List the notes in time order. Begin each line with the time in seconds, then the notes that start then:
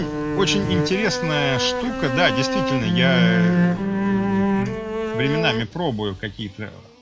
0.00 D3
0.91 B3
1.87 C4
2.83 F3
3.75 G3
4.66 A3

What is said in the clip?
очень, очень интересная штука. Да, действительно, я временами пробую какие-то